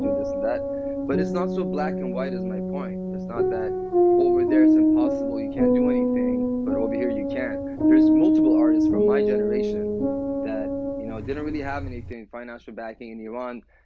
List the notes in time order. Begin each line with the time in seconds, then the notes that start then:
0.00 C#4
1.12 F#3
3.37 F#4
3.91 F4
4.47 D#4
5.01 C#4
5.57 B3
6.67 C#4
7.79 D#4
8.91 G#3
9.99 C#4